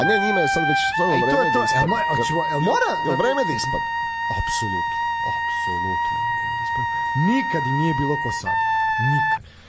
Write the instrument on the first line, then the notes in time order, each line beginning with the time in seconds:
trumpet
0.00 G5
0.92 A5
1.87 A#5
8.45 A5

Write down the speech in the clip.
A ne, njima je sad već stvarno A i to vreme je to, da ispadne. jel mo- hoćemo- jel mora- Jel vreme da ispadne? Apsolutno, apsolutno je vreme da ispadne. Nikad im nije bilo ko sad. Nikad.